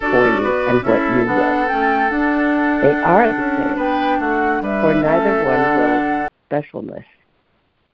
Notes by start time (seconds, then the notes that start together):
0.00 D4 F#4 A4 D5
0.20 C#4
0.43 B3 B4
0.81 C#4 E4 A4 E5
1.25 B3 D4 F#5
1.68 A3 C#4 G5
2.09 D4 F#5
3.38 C#4
3.76 B3 B4 G5
4.19 A3 F#4 F#5
4.61 G3 B4 E5
5.02 A3 C#4 A4
5.45 D3 D4 F#5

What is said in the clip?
for you and what you will. They are the same, for neither one wills specialness.